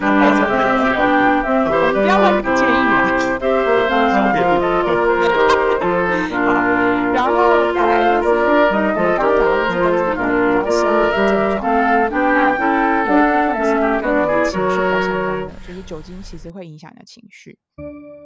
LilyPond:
<<
  \new Staff \with { instrumentName = "flute" } { \time 4/4 \tempo 4 = 124 b'4 e''4 g''4 e''4 | d''4 c''2 e''4 | f''4. dis''8 d''8 c''4.~ | c''4 ais'2 d''4 |
f''4 d''4 dis''4 d''8 c''8~ | c''4 ais'4 d''4 e''4 | f''4 g''2 fis''4 | e''4 d''4 cis''2 | }
  \new Staff \with { instrumentName = "oboe" } { \time 4/4 g'2.~ g'8 c''8 | b'4 g'2 c''4~ | c''4 ais'8 a'8 ais'2 | a'4 f'2 ais'4 |
c''4 ais'4. a'8 ais'4~ | ais'8 a'8 f'4 ais'2 | a'4 g'4 a'2~ | a'8 g'8 fis'8 gis'8 ais'2 | }
  \new Staff \with { instrumentName = "clarinet" } { \time 4/4 d'4 c'4 d'4 c'8 g'8~ | g'8 f'8 e'2 g'4 | c'4 f'2 g'4 | f'8 dis'8 d'2 f'4~ |
f'2 dis'8 f'8 g'4 | f'8. dis'16 d'4 f'4 g'4 | c'4 d'4 e'4 d'4 | cis'4 d'8 e'8 fis'2 | }
  \new Staff \with { instrumentName = "bassoon" } { \time 4/4 g4 c'4 b4 c'8 e8 | g4 c2 c'8 ais8 | a8 g8 f4 ais4 dis4 | f4 ais,2 ais4 |
a4 ais8 d'8 g8 f8 dis4 | f4 ais,4 ais8 a8 g4 | a4 b4 cis'4 d'4 | a4 b4 fis2 | }
>>